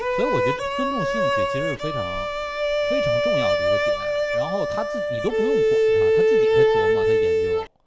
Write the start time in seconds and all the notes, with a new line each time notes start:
0.00 B4
0.58 C#5
1.79 D5
5.29 A4